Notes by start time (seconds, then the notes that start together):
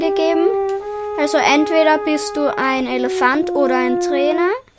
0.00 G4
0.80 G#4
2.88 F#4
3.33 F4